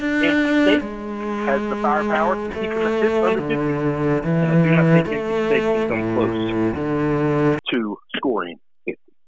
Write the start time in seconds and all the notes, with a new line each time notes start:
0.00 D4
0.81 G#3
2.54 A3
3.38 D3
4.24 E3
5.05 A3
5.90 A2
6.74 D3